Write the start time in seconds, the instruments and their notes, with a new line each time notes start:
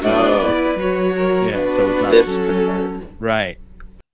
0.00 cello B3, viola D4, violin F#4 D5
0.39 viola E4, violin B4
0.75 cello F#3, viola F#4, violin C#5
1.16 violin A#4
1.50 cello B3, viola D4, violin F#4 B4
2.25 cello F#3, viola C#4, violin A4